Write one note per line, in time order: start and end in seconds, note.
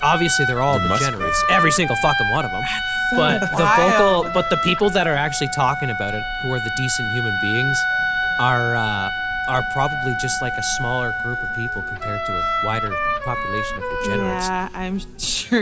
0.00 0.55 F#5
0.55 1.15 E5
1.19 1.79 D5
1.81 2.39 G5
2.39 3.57 F#5
3.57 4.17 D5
4.21 4.81 E5
4.82 12.00 F#5
12.00 12.89 E5
12.89 13.19 D5
13.20 13.80 C#5
13.80 14.40 B4